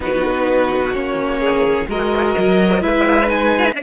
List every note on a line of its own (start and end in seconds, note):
0.00 0.92 B3
0.00 0.93 D#4
0.00 1.39 F#4
0.00 0.93 B4
0.93 1.87 A#3
0.93 1.87 C#4
0.93 1.87 C#5
1.39 1.86 G#4
1.88 2.35 G#3
1.88 2.81 F#4
1.88 2.81 A#4
1.88 2.82 D#5
2.37 2.81 F#3
2.81 3.72 G#3
2.81 3.26 E4
2.81 3.72 B4
2.81 3.29 E5
3.26 3.72 D#4
3.26 3.72 G#5